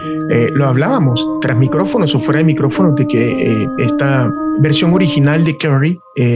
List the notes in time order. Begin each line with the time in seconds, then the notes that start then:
0.00 D#3
1.10 D#4
1.65 D4
2.16 D#4
2.74 D4
3.29 C4
3.83 D4
4.35 D#4
4.91 D4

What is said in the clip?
eh, lo hablábamos tras micrófonos o fuera de micrófonos de que eh, esta versión original de Carrie,